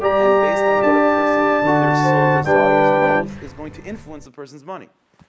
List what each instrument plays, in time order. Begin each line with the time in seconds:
0.00 tuba G3, trombone G4, horn D5, trumpet A#5
0.82 tuba D4, trumpet A5
1.62 tuba D3, trombone F#4
2.03 horn C5
2.44 tuba G3, trombone D4, horn B4, trumpet G5